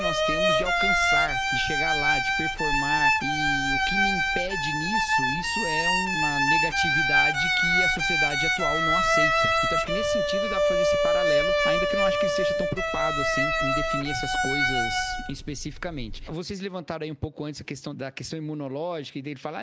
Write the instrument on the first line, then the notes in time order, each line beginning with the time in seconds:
violin
0.00 D#5
0.65 F5
1.28 G5
2.58 A5
3.20 G5
4.50 A5
5.43 A#5
6.06 A5
6.71 G5
7.33 F#5
7.99 G5
8.30 F#5
8.58 E5
9.86 D5
12.76 E5
14.05 F#5